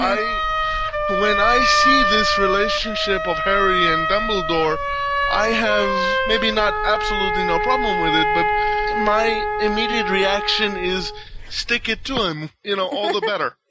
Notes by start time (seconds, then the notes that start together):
0.00 D#5
0.92 D5
2.82 D#5
4.68 C#5
5.64 C5
6.56 G#4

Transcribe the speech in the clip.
I, when I see this relationship of Harry and Dumbledore, I have maybe not absolutely no problem with it, but my immediate reaction is stick it to him, you know, all the better.